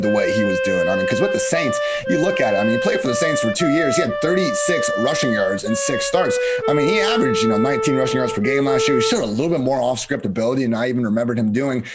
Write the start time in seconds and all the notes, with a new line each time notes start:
0.00 C5
1.51 D5
2.03 C5
3.04 D5
3.58 E5
4.07 D5
5.63 C#5
6.13 B4
6.61 A4
8.40 G#4
8.63 A4